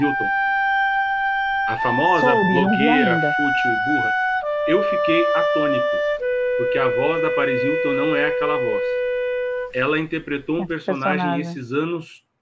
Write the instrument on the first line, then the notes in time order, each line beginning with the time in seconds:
clarinet
0.00 G5
1.77 A5
2.65 F#5
4.42 D5
6.19 B4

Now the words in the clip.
Hilton, a famosa Soube, blogueira fútil e burra. Eu fiquei atônito, porque a voz da Paris Hilton não é aquela voz. Ela interpretou um é personagem, personagem esses anos